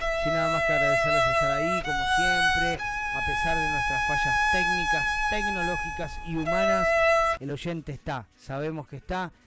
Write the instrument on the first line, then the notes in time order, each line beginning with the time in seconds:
violin
0.00 E5
1.83 F#5
2.79 G#5
6.45 E5